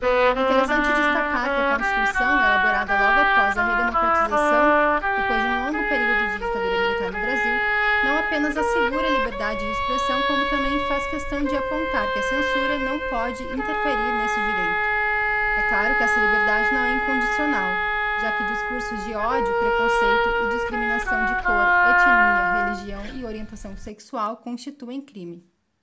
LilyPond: \new Staff \with { instrumentName = "oboe" } { \time 4/4 \tempo 4 = 84 b8 c'8 d'4 cis'8 g'8 fis'4 | g'4 f'8 e'8 d'4 g'4 | gis'4 ais'4 gis'2 | ais'8 c''8 cis''2. |
c''2. gis'4~ | gis'1~ | gis'2. ais'4~ | ais'4 gis'8 fis'8 f'2 | }